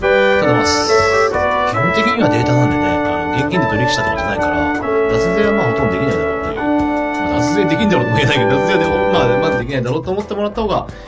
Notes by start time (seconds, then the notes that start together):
0.00 G3 B4 D5 G5
0.41 D4 A4 F#5
0.87 A3 C#5 E5
1.11 G4
1.31 B3 F#4 B4 D5
1.71 C#4 E4 A4 E5
2.19 D4 F#5
3.49 C#4 E4 A5
3.73 D4
3.95 E4
4.15 G5
4.33 D4 F#5
4.81 A3 C#4 E5
6.55 D4 F#5
7.87 F#3 A5
8.34 G3 B4 G5